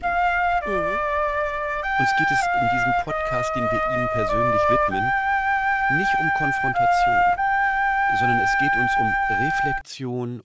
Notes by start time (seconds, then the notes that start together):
0.02 F5
0.61 D5
1.82 G5
2.42 F5
3.07 D#5
4.28 D5
4.90 G5
6.74 F5
7.36 G5